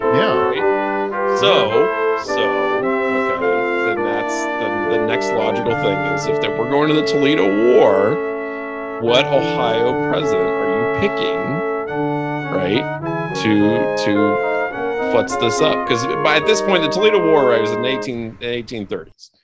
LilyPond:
<<
  \new Staff \with { instrumentName = "trumpet" } { \time 4/4 \tempo 4 = 106 a'4 b'4 g'4 c''4 | d''4 e''4 f''4 d''4~ | d''4 e''8 f''16 g''16 f''4 e''4~ | e''1 |
fis''2 e''2~ | e''4 fis''2 gis''4~ | gis''4 f''4 fis''4 f''8 dis''8 | cis''2 c''2 | }
  \new Staff \with { instrumentName = "horn" } { \time 4/4 e'8 fis'8 g'4 b'4 a'4 | g'2 f'4. e'8 | f'4 ais'4 a'8 gis'8 a'4~ | a'1~ |
a'1~ | a'2. gis'8 ais'8 | c''2 ais'4 gis'4 | ais'2 gis'2 | }
  \new Staff \with { instrumentName = "trombone" } { \time 4/4 c'4 d'4 f'4 e'4 | d'4 c'2 d'4~ | d'1 | cis'1 |
d'2 cis'2~ | cis'4 d'4 cis'8 dis'8 e'8 cis'8 | dis'4 f'8 dis'8 cis'8 dis'8 f'4~ | f'4 dis'2. | }
  \new Staff \with { instrumentName = "tuba" } { \time 4/4 a4 g2 a4 | b4 c'4 a4 ais4~ | ais8 a8 g4 d4 a4~ | a1 |
d8 e8 fis8 d8 a2~ | a4 d2 e8 fis8 | gis4 a4 ais8 c'8 cis'8 c'8 | ais8 gis8 g4 gis2 | }
>>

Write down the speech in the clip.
Yeah. Right. So, so okay, then that's then the next logical thing is if that we're going to the Toledo War, what Ohio president are you picking, right? To to futz this up because by at this point the Toledo War right was in 18 1830s.